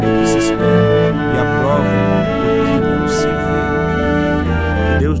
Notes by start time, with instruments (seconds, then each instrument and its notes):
0.00 cello A3, viola E4, clarinet A4 C#5
0.57 cello F3, viola A3, clarinet D5
0.87 cello E3
1.11 cello D3, viola D4, clarinet F#5
1.67 cello G3, clarinet B4 E5
2.25 cello A3, viola C#4, clarinet A4
2.79 cello D3, viola D4, clarinet F#5
3.89 cello D4
4.45 cello A#3, clarinet A#4 G5
4.72 cello A3, clarinet C5